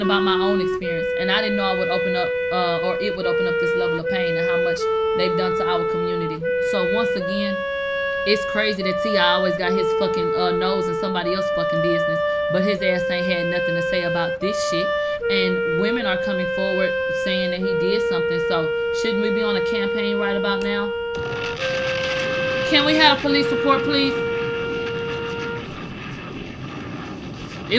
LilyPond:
\new Staff \with { instrumentName = "clarinet" } { \time 4/4 \tempo 4 = 75 fis'4 b'2. | ais'4 b'4 a'2 | b'4 cis''2 d''4 | a'2 d''2 |
c''2 d''4 ais'4 | c''2 ais'2~ | ais'2. c''4~ | c''4 ais'2. | }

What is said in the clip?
about my own experience and I didn't know I would open up uh, or it would open up this level of pain and how much they've done to our community. So once again, it's crazy that T.I. always got his fucking uh, nose in somebody else's fucking business, but his ass ain't had nothing to say about this shit. And women are coming forward saying that he did something. So shouldn't we be on a campaign right about now? Can we have a police report, please? It